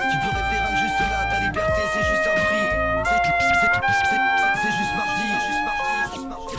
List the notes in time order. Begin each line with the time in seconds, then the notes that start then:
0.00 G5
1.55 D#5
3.04 F5
3.81 G5
4.55 G#5